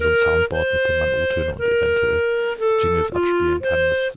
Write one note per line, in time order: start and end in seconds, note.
0.00 0.50 A#4
0.51 1.54 C5
1.58 2.58 A#4
2.58 3.10 A4
3.11 3.60 F4
3.60 4.12 C5